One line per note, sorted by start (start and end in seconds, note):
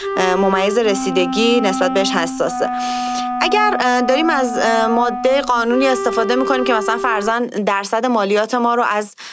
0.00 0.81 G4
0.81 2.43 C4
2.43 5.67 B3
5.69 7.31 G4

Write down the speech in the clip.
ممیز رسیدگی نسبت بهش حساسه. اگر داریم از ماده قانونی استفاده می‌کنیم که مثلا فرزن درصد مالیات ما رو از